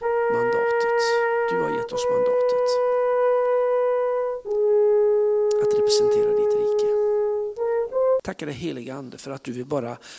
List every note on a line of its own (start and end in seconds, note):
0.01 1.90 A#4
1.91 4.43 B4
4.45 7.56 G#4
7.56 7.88 A#4
7.91 8.20 C5